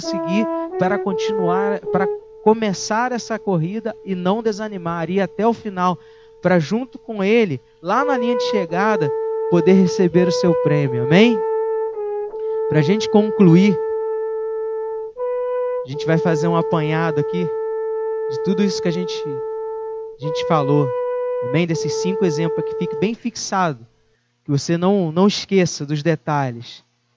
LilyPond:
\new Staff \with { instrumentName = "horn" } { \time 4/4 \tempo 4 = 83 e'4 fis'8 a'4 gis'8 a'4~ | a'1~ | a'2. b'4 | a'2 b'4 a'4~ |
a'8 gis'8 a'2.~ | a'4 b'4 a'2~ | a'1 | b'2 a'2 | }